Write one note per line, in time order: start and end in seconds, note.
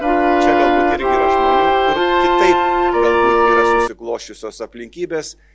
0.00 0.97 D4
0.00 0.99 F4
0.00 0.97 B4
0.00 0.97 F5
0.98 1.95 E4
0.98 1.95 G4
0.98 2.92 C5
0.98 1.95 G5
1.95 3.88 F4
1.95 2.92 F4
1.95 2.92 A5
2.92 3.88 A#3
2.92 3.88 D5
2.92 3.88 A#5